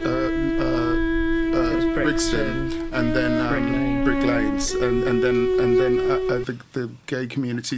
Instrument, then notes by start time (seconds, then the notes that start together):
viola
0.00 E4
2.91 D#4
3.48 C#4
4.69 F#4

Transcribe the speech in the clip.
Uh, uh, uh, Brixton, and then um, Brick Lane. Brick Lanes, and and then and then uh, uh, the the gay community.